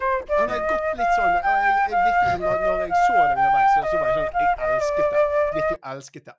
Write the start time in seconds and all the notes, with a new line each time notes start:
0.00 C5
0.28 D5
0.48 D#5
0.97 F5
1.42 G5
1.90 F5
2.39 D#5
2.89 F5
3.35 G5
3.82 D#5
4.33 F5
4.58 D#5
4.79 D5
5.51 D#5